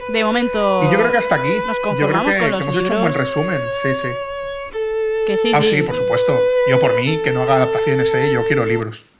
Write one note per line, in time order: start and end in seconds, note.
0.00 2.35 B4
2.36 4.72 C#5
4.73 5.90 A4
5.90 7.05 B4
7.05 8.82 A4